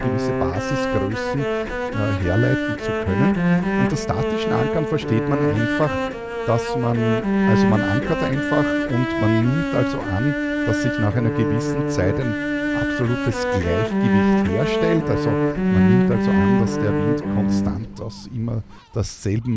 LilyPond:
\new Staff \with { instrumentName = "cello" } { \time 4/4 \tempo 4 = 108 c4 c'4 b8 a8 b8 cis'8 | d'4 a8 g8 f8 g8 a4~ | a4 d4 d'8 c'8 ais4~ | ais8 a8 g4 d'8 c'8 d'4 |
e'4 cis'4 d'2 | d2 d'4. cis'8 | b8 a8 g4 a4 d4 | fis4 g4 d4 g,4 | }